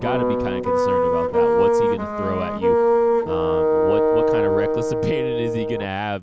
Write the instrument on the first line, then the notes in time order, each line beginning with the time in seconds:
bassoon
0.00 B2
0.63 B3
1.32 A#3
1.96 G#3
2.60 A#3
3.25 D#3